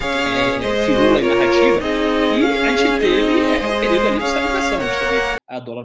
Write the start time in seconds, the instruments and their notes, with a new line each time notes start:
0.00 cello C#4, viola G#4, violin C#5 F5
0.61 cello G#3, violin C5 D#5
0.93 viola F#4
1.19 cello A#3, viola F4, violin A#4 C#5
1.79 cello C4, viola D#4, violin G#4 D#5
2.39 cello C#4, viola C#4, violin F5
2.98 cello C4, viola D#4, violin D#5
3.58 cello G#3, viola G#4, violin C5
4.19 cello C#4, violin C#5 F5
4.79 cello A#3, viola A#4, violin F#5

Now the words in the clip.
é, firula e narrativa. E a gente teve é, um período ali de estabilização, a gente teve a dólar